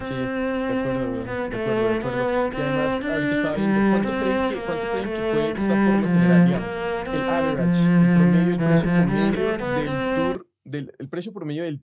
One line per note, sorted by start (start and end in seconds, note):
0.00 1.26 C4
1.26 1.51 B3
1.52 2.01 A3
2.01 2.52 B3
2.52 3.01 C4
3.01 3.52 D4
3.56 4.03 G3
4.03 4.53 C4
4.53 5.04 A#3
5.04 5.55 A3
5.57 6.03 G3
6.03 6.53 F3
6.58 7.05 A#3
7.05 7.56 C4
7.57 8.58 F3
8.58 8.83 E3
8.84 9.08 F3
9.08 9.33 G3
9.35 9.59 A3
9.59 9.85 B3
9.85 10.35 C4